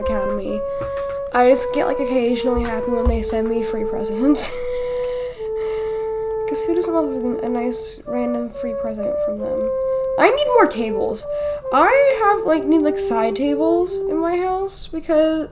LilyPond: \new Staff \with { instrumentName = "horn" } { \time 4/4 \tempo 4 = 134 c''4 cis''2 b'4~ | b'4 ais'4 b'4 a'4~ | a'2 b'2 | a'1~ |
a'2 d''4 cis''4 | d''4 c''2 d''4 | a'4 d''4 c''8 ais'8 a'4 | g'2 a'4 g'4 | }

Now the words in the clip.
Academy. I just get like occasionally happy when they send me free presents. Because who doesn't love a nice random free present from them? I need more tables. I have like need like side tables in my house because